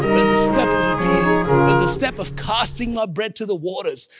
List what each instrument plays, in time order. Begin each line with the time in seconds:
0.00 double bass G3, saxophone D#4, viola A#4, oboe D#5
0.50 double bass G#3, viola G#4, oboe C5
0.97 double bass F3, saxophone C#4, oboe C#5
1.22 saxophone D#4
1.46 double bass C#3, saxophone F4, oboe A#4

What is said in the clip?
There's a step of obedience. There's a step of casting my bread to the waters.